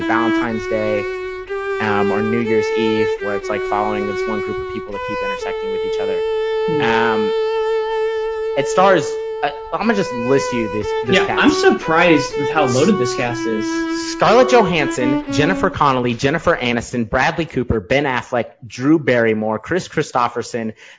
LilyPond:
\new Staff \with { instrumentName = "violin" } { \time 4/4 \tempo 4 = 122 e'4 fis'2 g'4~ | g'4 a'4. g'8 fis'4~ | fis'2 b'4 a'4~ | a'1~ |
a'1 | b'2 a'8 g'8 fis'4 | b'4 a'8 g'8 fis'4 e'4~ | e'4 fis'4 e'8 d'8 cis'4 | }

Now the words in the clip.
Valentine's Day um, or New Year's Eve where it's like following this one group of people that keep intersecting with each other. Hmm. Um, it stars. Uh, I'm gonna just list you this. this yeah, cast. I'm surprised with how loaded this cast is. Scarlett Johansson, Jennifer Connelly, Jennifer Aniston, Bradley Cooper, Ben Affleck, Drew Barrymore, Kris Kristofferson,